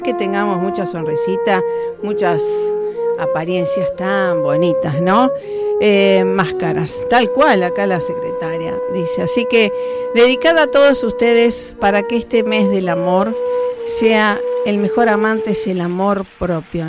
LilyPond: \new Staff \with { instrumentName = "horn" } { \time 4/4 \tempo 4 = 122 f'2 ais'2 | gis'2 ais'8 c''8 cis''4 | c''2 cis''4 gis'4 | ais'4 fis'4 b'2~ |
b'1~ | b'1 | ais'4 b'4 cis''4 b'4 | ais'4 b'4 a'2 | }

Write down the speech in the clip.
que tengamos mucha sonrisita, muchas apariencias tan bonitas, ¿no? Eh, máscaras, tal cual acá la secretaria dice. Así que dedicada a todos ustedes para que este mes del amor sea el mejor amante es el amor propio,